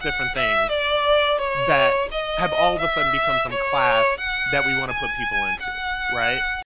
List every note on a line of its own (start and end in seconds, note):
0.00 0.35 F#5
0.36 0.68 E5
0.68 1.38 D5
1.38 2.08 C#5
2.11 2.78 D#5
2.78 3.48 E5
3.50 4.17 C#5
4.17 4.87 F#5
4.88 5.58 G#5
5.59 6.62 F#5